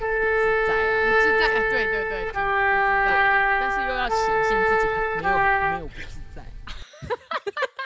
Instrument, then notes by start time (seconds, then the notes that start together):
oboe
0.00 A4
2.34 G4
4.08 A4
5.23 G4